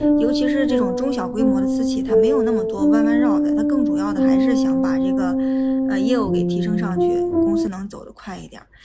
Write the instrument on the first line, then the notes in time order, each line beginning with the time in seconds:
tuba
0.00 D4
0.68 B3
1.37 C4
2.08 A3
2.77 D4
4.16 C4
6.26 F3
6.95 F4
7.32 E4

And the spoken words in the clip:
尤其是这种中小规模的私企，它没有那么多弯弯绕的，它更主要的还是想把这个呃业务给提升上去，公司能走得快一点。